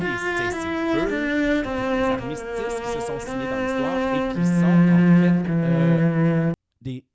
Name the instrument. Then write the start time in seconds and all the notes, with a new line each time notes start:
cello
0.00 F4
0.52 E4
1.09 D4
1.64 C4
2.18 A#3
3.27 C4
4.35 F3
5.47 E3